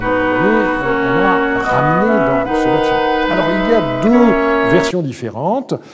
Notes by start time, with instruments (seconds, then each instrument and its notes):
0.00 bassoon B3, clarinet D#4, oboe F#4, flute B4
0.81 bassoon A#3, clarinet C#4, flute C#5
1.63 clarinet B3, bassoon B3, flute D#5
2.05 clarinet C#4, flute E5
2.44 bassoon D#3, clarinet D#4, oboe B4, flute F#5
3.27 bassoon G#3, flute E5
4.09 bassoon A#3, clarinet C#4, oboe C#5